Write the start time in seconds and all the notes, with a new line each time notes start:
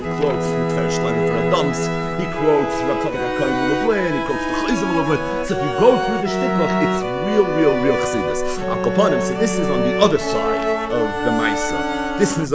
0.00 E3 B3 G#4 E5
2.32 E4 G#4 B4
3.11 D#4 F#4 F#5
3.89 E4 G#5
4.30 D#4
4.68 C#4 C#5
5.08 B3
5.47 A#3 F#4 F#5
6.23 F#3 A#4 E5
7.01 B3 B4 D5
8.56 F#3 A4 C#5
9.35 D5
10.13 A3 C#4 E5
10.89 D4 F#5
11.70 C#4